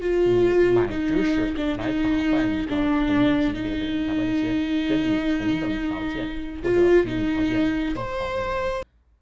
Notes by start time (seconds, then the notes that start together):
0.00 F4
0.89 D#4
1.56 D4
1.79 D#4
2.69 D4
3.53 D#4
6.63 F4
7.06 D#4
7.96 C5